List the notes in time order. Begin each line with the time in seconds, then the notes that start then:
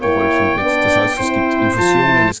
0.00 A#3 E4 C#5 G5
0.57 B3 D4 D5
1.16 C4 E4 C5
1.76 F3 F4 A5
2.03 E4